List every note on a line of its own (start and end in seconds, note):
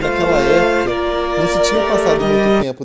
0.00 0.86 A3
0.00 1.76 F4
0.00 0.88 C5
0.00 0.86 F5
0.86 1.74 A#3
0.86 2.63 A#4
0.86 2.19 D5
1.76 2.21 A3
1.76 2.63 G4
2.19 2.63 G3
2.19 2.63 D#5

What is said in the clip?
naquela época não se tinha passado muito tempo